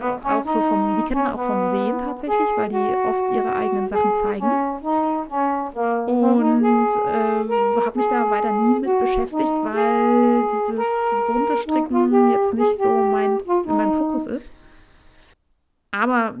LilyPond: \new Staff \with { instrumentName = "saxophone" } { \time 4/4 \tempo 4 = 134 b8 cis'8 dis'4. cis'8 b4~ | b4 gis'4 fis'2~ | fis'8. gis'4 cis'4 dis'4 cis'16~ | cis'8. ais4 c'8 dis'8 gis'4~ gis'16~ |
gis'8. ais'4 gis'2 fis'16~ | fis'8. dis'4 gis'2~ gis'16 | ais'2 dis'8 f'8 g'4 | gis'8 g'4. f'8 dis'4. | }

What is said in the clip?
auch so vom, die kennt man auch vom Sehen tatsächlich, weil die oft ihre eigenen Sachen zeigen und äh, habe mich da weiter nie mit beschäftigt, weil dieses bunte Stricken jetzt nicht so mein, in meinem Fokus ist. Aber